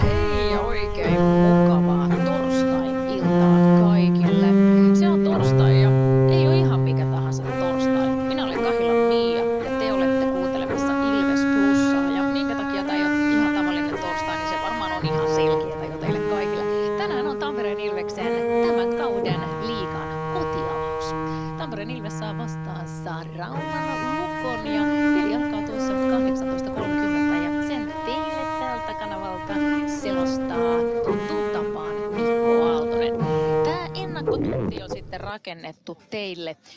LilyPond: \new Staff \with { instrumentName = "double bass" } { \time 4/4 \tempo 4 = 56 gis4 f4 c'4 f4 | g4 c2 c'4 | ais4 c'4 cis'2 | d'4 dis'4 dis4 gis4~ |
gis4 ais4 dis2~ | dis2 dis'4 d'4 | c'4 d'4 dis'4. d'8 | c'8 ais8 gis4 ais4 dis4 | }